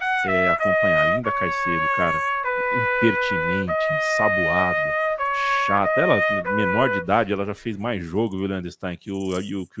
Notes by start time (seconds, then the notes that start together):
0.00 F#5
0.27 E5
0.59 D#5
1.24 C#5
2.44 B4
3.67 D#5
5.18 C#5
5.83 D#5
6.44 B4